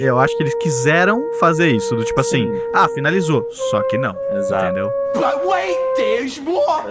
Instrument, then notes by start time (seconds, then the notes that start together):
horn
0.00 A#4
3.57 C5
4.12 C#5
5.66 C5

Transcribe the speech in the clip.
Eu acho que eles quiseram fazer isso, do tipo assim, Sim. ah, finalizou. Só que não. Exato. Entendeu? But wait, there's more!